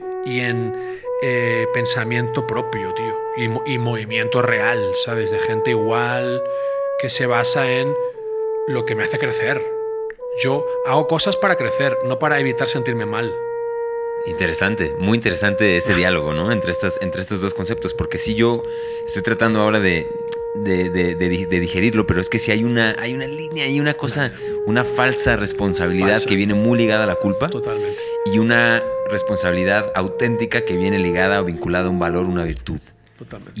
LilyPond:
\new Staff \with { instrumentName = "horn" } { \time 4/4 \tempo 4 = 59 fis'4 b'4 a'2 | b'4 a'4 cis''4 b'4 | a'2 b'4 c''4 | ais'2. c''4~ |
c''4 ais'2.~ | ais'1 | gis'4 g'4 c''4 gis'8 ais'8 | c''4. ais'8 a'4 f'4 | }